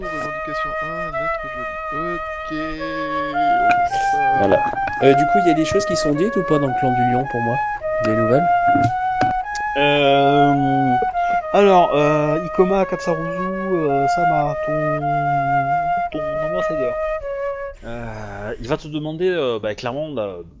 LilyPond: \new Staff \with { instrumentName = "flute" } { \time 4/4 \tempo 4 = 108 dis''2 e''8 dis''4.~ | dis''4 cis''4 f''4 g''4 | gis''8 g''16 gis''16 f''4 dis''4 cis''4 | fis''4 gis''4 dis''4 f''4 |
fis''4 gis''4 f''4 fis''4 | f''8 dis''2~ dis''8 cis''4~ | cis''4 f''4 dis''4 f''4~ | f''4 dis''2 cis''4 | }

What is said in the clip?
revendication 1, lettre jolie. Ok. Ça. voilà Euh, du coup il y a des choses qui sont dites ou pas dans le clan du lion pour moi? Des nouvelles? Euh... Alors, euh, Ikoma Katsaruzu, euh, Sama, ton... ton ambassadeur. Euh, il va te demander euh, bah, clairement de,